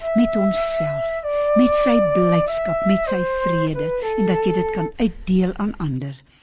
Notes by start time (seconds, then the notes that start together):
0.00 E5
1.23 D5
2.47 E5
3.06 C5
3.73 B4
4.01 A4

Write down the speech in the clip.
met homself, met sy blydskap, met sy vrede en dat jy dit kan uitdeel aan ander.